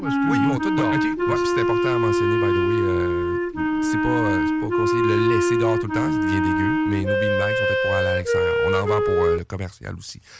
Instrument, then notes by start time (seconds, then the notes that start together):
clarinet
0.00 C#4
0.56 D#4
1.16 F4
3.53 D#4
4.67 F4
5.86 D#4
7.03 C5
8.25 A#4
8.83 G#4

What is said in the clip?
parce que- Oui, ils vont tous dehors. Ouais, Ouais, c'est important à mentionner, by the way. euh, c'est pas, euh, c'est pas conseillé de le laisser dehors tout le temps, il devient dégueu. Mais nos beanbags sont faits pour aller à l'extérieur. On en vend pour euh, le commercial aussi.